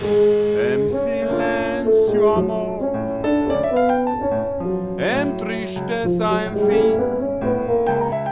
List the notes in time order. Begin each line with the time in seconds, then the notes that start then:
0.01 G#3
0.91 C#4
1.85 A3
2.07 G#3
2.35 F#3
2.79 C#4
3.23 D4
3.47 C#4
3.70 B3
4.20 C#4
4.63 F#3
6.04 F3
6.28 F#3
6.54 G#3
6.73 A3
6.98 B3
7.20 C#4
7.44 B3
7.67 A#3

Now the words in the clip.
Em silencio amor Em tristeza en fin